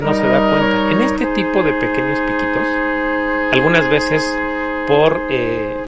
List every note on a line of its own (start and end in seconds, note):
0.00 1.19 G3
0.00 5.87 D#4
0.00 1.18 A#4
0.00 0.60 D#5
0.60 1.18 C#5
1.19 5.87 G#3
1.19 5.87 G#4
1.19 5.87 C5